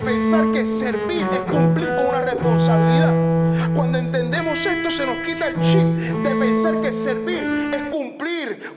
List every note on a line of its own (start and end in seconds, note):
0.00 0.90 A3
0.90 1.19 G#3
1.19 1.49 F#3
1.52 1.79 E3
1.79 2.39 B3
2.41 4.36 E3
4.38 5.55 E4
5.55 6.13 E3
6.13 7.33 A3
7.36 7.93 D4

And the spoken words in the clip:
pensar que servir es cumplir con una responsabilidad. Cuando entendemos esto, se nos quita el chip de pensar que servir es cumplir